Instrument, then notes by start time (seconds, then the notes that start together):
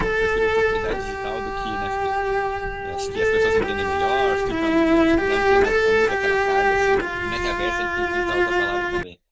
cello
0.00 A4
0.92 G4
3.15 A4
3.62 G4
4.50 E4
5.18 G4
5.65 A4
6.08 G4
7.00 F4